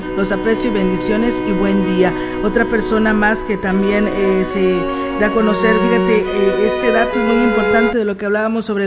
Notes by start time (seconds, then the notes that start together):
0.00 B2 F#3 D#4 B4
3.67 B3 D#4 F#4
4.49 A#3 C#4 C#5
5.37 F#3 F#4 A#4
6.21 B3 B4 D#5
7.08 G#3 G#4 F5